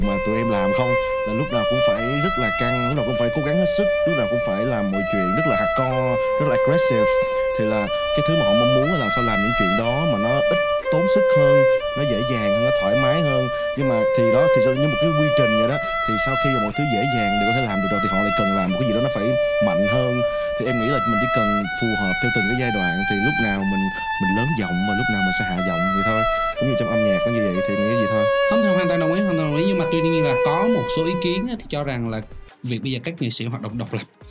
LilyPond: \new Staff \with { instrumentName = "violin" } { \time 4/4 \tempo 4 = 61 c''4. d''8 e''4 d''4~ | d''4 e''4 c''2 | d''4 e''4 d''4 c''4 | d''2 c''4 d''4 |
e''4 f''4 e''4 d''4~ | d''4 e''4 fis''4 g''4 | a''4 fis''4 e''4 d''4 | cis''2 b'2 | }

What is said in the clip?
mà tụi em làm không? Là lúc nào cũng phải rất là căng, lúc nào cũng phải cố gắng hết sức, lúc nào cũng phải làm mọi chuyện rất là hardcore, rất là aggressive. Thì là cái thứ mà họ mong muốn là làm sao làm những chuyện đó mà nó ít tốn sức hơn, nó dễ dàng hơn, nó thoải mái hơn. Nhưng mà thì đó, thì như một cái quy trình vậy đó, thì sau khi mà mọi thứ dễ dàng đều có thể làm được rồi thì họ lại cần làm một cái gì đó nó phải mạnh hơn. Thì em nghĩ là mình chỉ cần phù hợp theo từng cái giai đoạn thì lúc nào mình mình lớn giọng và lúc nào mình sẽ hạ giọng vậy thôi. Cũng như trong âm nhạc nó như vậy thì em nghĩ cái gì thôi. Không thì hoàn toàn đồng ý, hoàn toàn đồng ý. Nhưng mà tuy nhiên là có một số ý kiến thì cho rằng là việc bây giờ các nghệ sĩ hoạt động độc lập